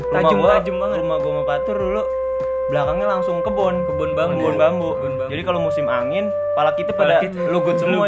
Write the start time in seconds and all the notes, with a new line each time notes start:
0.00 B4
0.62 C5
5.52 D5
7.35 C5